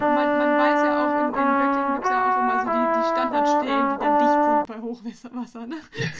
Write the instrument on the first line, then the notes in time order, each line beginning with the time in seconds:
trombone
0.00 D4
1.35 C#4
2.02 F#4
2.66 E4
3.32 D4
3.65 C#4
4.02 D4